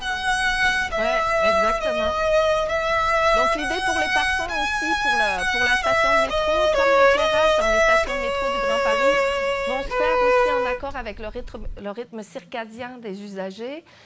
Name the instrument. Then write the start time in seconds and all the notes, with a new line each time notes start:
violin
0.00 F#5
0.91 E5
1.80 D#5
2.68 E5
3.58 F#5
4.49 G#5
5.38 F#5
5.82 E5
6.29 D#5
6.73 C#5
7.17 D#5
7.60 E5
8.07 C#5
9.90 B4